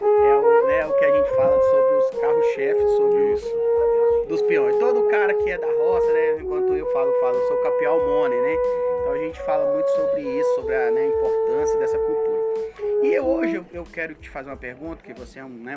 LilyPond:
\new Staff \with { instrumentName = "horn" } { \time 4/4 \tempo 4 = 141 gis'4 ais'8 c''8 cis''4 c''4~ | c''4 ais'4 gis'2 | ais'2 gis'2~ | gis'4 ais'2 fis'4 |
b'1~ | b'2 cis''2 | b'4 a'2.~ | a'2 gis'4 e'4 | }